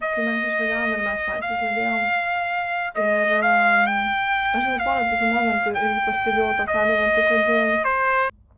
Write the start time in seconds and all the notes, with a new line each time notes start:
0.01 D#5
1.41 F5
2.94 D#5
3.42 F5
3.86 G5
4.78 F5
5.73 G5
6.67 D#5
7.84 C5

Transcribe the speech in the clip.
kai mes išvažiavom ir mes patys lydėjom. Ir e, aš gal porą tokių momentų irgi pastebėjau to kado metu, kad Bet